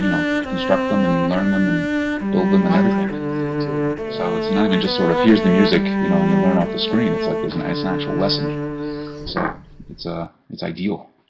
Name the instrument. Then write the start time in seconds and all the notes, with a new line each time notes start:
cello
0.00 D4
0.44 C4
1.34 D4
2.20 G3
3.10 D3
3.97 A3
4.85 B3
5.29 A3
5.72 G3
6.62 A3
7.49 D3